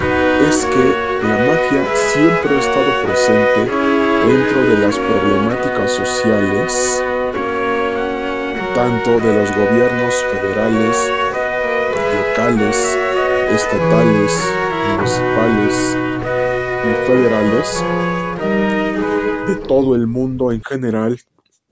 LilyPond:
<<
  \new Staff \with { instrumentName = "trumpet" } { \time 4/4 \tempo 4 = 98 b'4 cis''4 dis''4 e''4 | fis''4 dis''4 cis''4 b'4 | cis''4 dis''2. | cis''4 fis''2 dis''4~ |
dis''4. cis''4 dis''4 e''8~ | e''8 fis''8 e''8 dis''4 cis''4.~ | cis''8 b'2 dis''4.~ | dis''4 cis''4 dis''4 b'4 | }
  \new Staff \with { instrumentName = "violin" } { \time 4/4 fis'2 b'2 | cis''4 b'4 gis'2 | fis'1~ | fis'2 ais'4 b'4~ |
b'4. cis''4 b'4.~ | b'8 cis''4. b'4. ais'8~ | ais'8 fis'2 b'4.~ | b'2 ais'4 gis'4 | }
  \new Staff \with { instrumentName = "cello" } { \time 4/4 dis'4 fis'2 gis'4 | fis'2 e'4 dis'4 | cis'4 b2. | cis'2 fis'2~ |
fis'2.~ fis'8 gis'8~ | gis'8 fis'4. gis'16 a'16 gis'4 fis'8 | e'8 dis'2 fis'4. | gis'2 dis'2 | }
  \new Staff \with { instrumentName = "double bass" } { \time 4/4 b4 ais4 b4 gis4 | ais4 b4 cis'4 gis4 | ais4 b2. | ais2 fis4 b4~ |
b4. ais4 b8 ais8 gis8~ | gis8 ais4 b4 e4 fis8~ | fis8 b,2 b4 ais8 | gis8 fis8 f4 g4 gis4 | }
>>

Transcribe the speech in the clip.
es que la mafia siempre ha estado presente dentro de las problemáticas sociales tanto de los gobiernos federales, locales, estatales, municipales y federales, de todo el mundo en general,